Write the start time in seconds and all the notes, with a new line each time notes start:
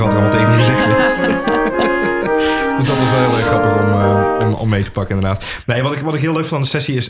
0.00 G3 D#4 A#4 D#5
0.57 G#3 G#4 C5
0.87 C4
1.13 F3 C#4 C#5
1.42 D#3 D#4 G4
1.69 C#3 F4 G#4 C5
2.01 A#4
2.25 D#3 D#4 G4
2.58 C#4
2.84 G#2 C4 D#4 G#4
3.38 D3 A#3 F4 A#4
3.97 D#3 D#4 G4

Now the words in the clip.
wat er allemaal tegen hem gezegd werd. dus dat was wel heel erg grappig om, eh, om, om mee te pakken inderdaad. Nee, wat ik, wat ik heel leuk vond aan de sessie is...